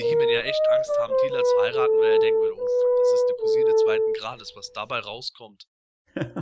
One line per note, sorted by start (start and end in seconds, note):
0.00 0.42 A#4
0.44 0.87 D#5
0.87 1.08 D5
1.08 1.29 C5
1.29 1.71 B4
1.71 2.55 A4
2.57 3.39 B4
3.39 4.23 A4